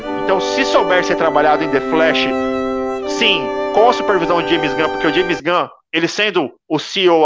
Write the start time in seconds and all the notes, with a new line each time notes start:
0.00 B3 D4 G4 D5
1.22 C4 E5
1.80 C4
3.01 D4 D5
4.21 B3 G5